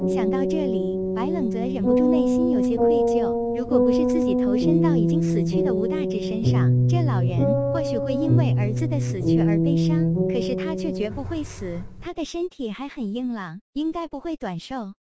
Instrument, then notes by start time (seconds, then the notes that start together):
tuba
0.00 F#3
1.83 B3
2.77 A#3
3.69 B3
4.61 E3
5.50 F#3
6.44 B2
7.38 C#4
8.28 B2
9.22 E3
10.14 F#3